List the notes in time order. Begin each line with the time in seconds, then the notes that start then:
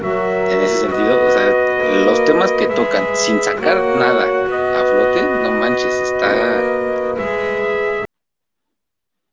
0.00 F#3 F#4 A#4 E5
0.89 B3 B4 D#5
1.81 A#3
2.68 G#3 G#4 E5
3.58 A#3 F#4 C#5 F#5
4.47 B3 B4 D#5
6.28 A#3
7.17 G#3 G#4 E5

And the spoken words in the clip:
en ese sentido, o sea, los temas que tocan sin sacar nada a flote, no manches, está...